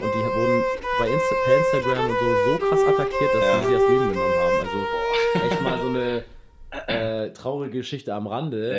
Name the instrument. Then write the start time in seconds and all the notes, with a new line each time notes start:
violin
0.00 C5
0.83 B4
1.06 C5
1.82 B4
1.96 A4
2.08 B4
2.59 G4
3.11 C5
3.62 G4
4.14 C5
4.64 A#4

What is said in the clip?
Und die wurden bei Insta per Instagram und so so krass attackiert, dass Ja. sie sich das Leben genommen haben. Also Boah. echt mal so eine äh, traurige Geschichte am Rande.